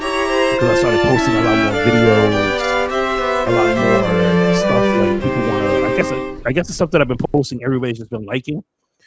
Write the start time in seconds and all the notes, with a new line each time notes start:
0.00 E4 G4 C#5 A#5
0.28 C5
0.58 F4 A5
0.84 D5
1.14 C#4 E4 E5
1.43 G5
1.70 D4 A4 D5 F5
2.03 C4
2.31 B3 G4 G5
2.58 F5
2.89 C4 C5 E5
3.18 B3
3.45 A3 F4 F5
3.75 G3 G4 E5
4.02 F3 A4 D5
4.59 G3 G4 B4
4.91 F4
5.18 C3 D#4 G4 C5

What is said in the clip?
because I started posting a lot more videos, a lot more stuff like people want to. I guess I guess the stuff that I've been posting, everybody's just been liking,